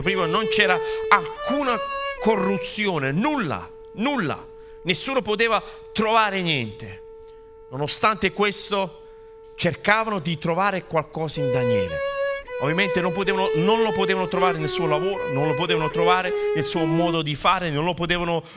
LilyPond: \new Staff \with { instrumentName = "violin" } { \time 4/4 \tempo 4 = 111 a'2~ a'8 d''8 cis''4 | b'4 a'2.~ | a'1~ | a'1~ |
a'1~ | a'4 b'4 cis''4 b'4~ | b'8 a'2 g'8 fis'4 | b'4 a'16 b'16 a'8 gis'4 e'4 | }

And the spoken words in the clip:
prima, non c'era alcuna corruzione, nulla, nulla, nessuno poteva trovare niente. Nonostante questo, cercavano di trovare qualcosa in Daniele. Ovviamente non, potevano, non, lo potevano trovare nel suo lavoro, non lo potevano trovare nel suo modo di fare, non lo potevano